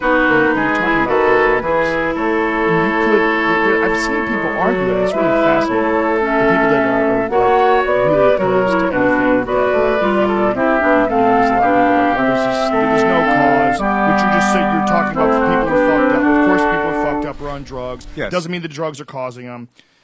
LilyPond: <<
  \new Staff \with { instrumentName = "flute" } { \time 4/4 \tempo 4 = 111 b'1 | cis''1~ | cis''4 d''8 e''4 cis''4 e''8~ | e''4. fis''4 d''4 cis''8~ |
cis''8 b'4 d''2 e''8~ | e''8 f''2 e''4.~ | e''8 f''4 d''2~ d''8 | c''4 b'4 a'2 | }
  \new Staff \with { instrumentName = "oboe" } { \time 4/4 fis'4 gis'4 a'4 gis'4 | a'1~ | a'4. b'4 a'4.~ | a'4. cis''4. b'8 ais'8~ |
ais'8 fis'4 b'4. a'8 g'8~ | g'8 a'4 g'2 a'8~ | a'4. g'2 fis'8 | e'8 fis'8 g'4 fis'2 | }
  \new Staff \with { instrumentName = "clarinet" } { \time 4/4 dis'4. e'8 fis'4 e'4~ | e'1~ | e'8 fis'4 e'2 cis'8~ | cis'4. fis'4. g'8 fis'8 |
e'8 d'4 fis'4 f'4 e'8 | d'8 c'4 d'4 c'4.~ | c'4. b2~ b8 | c'4 d'2. | }
  \new Staff \with { instrumentName = "bassoon" } { \time 4/4 b8 ais8 gis4 dis4 e4 | a1 | gis8 fis4 gis4 a4.~ | a4. ais4 b4 fis8~ |
fis8 b,4 b8 a8 g4 c'8 | b8 a4 b4 c'4 a8~ | a8 d4 g2~ g8 | a4 b8 c'8 d'2 | }
>>